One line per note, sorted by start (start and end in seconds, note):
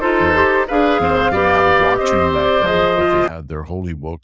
0.00 0.67 D#4
0.00 0.33 F4
0.00 0.66 A4
0.00 0.66 C5
0.34 0.66 G4
0.67 1.00 D4
0.67 1.32 G#4
0.67 1.00 B4
0.67 1.96 F5
1.00 1.33 C4
1.00 1.31 C5
1.31 1.98 B3
1.31 2.64 G4
1.31 1.97 D5
1.96 2.62 C4
1.96 3.28 C5
1.96 2.29 D#5
2.33 2.65 D5
2.62 3.27 F3
2.62 2.96 G#4
2.62 3.28 D#5
2.96 3.28 F4